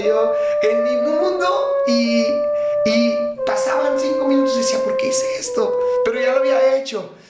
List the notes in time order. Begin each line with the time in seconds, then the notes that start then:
0.00 D5
1.36 C#5
2.04 D5
3.37 C5
5.44 B4
6.12 C5